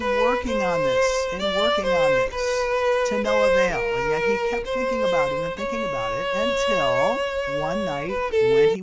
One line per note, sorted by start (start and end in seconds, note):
0.00 0.44 B4
0.47 1.39 C5
1.39 1.82 D5
1.82 2.28 C5
2.31 3.23 B4
3.24 3.70 C5
3.71 4.63 A#4
4.65 5.57 C5
5.57 8.08 C#5
8.08 8.31 B4
8.31 8.75 A4